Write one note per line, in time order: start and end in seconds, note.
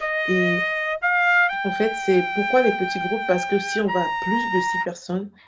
0.00 1.00 D#5
1.01 1.48 F5
1.48 3.86 G5
3.87 4.85 A#5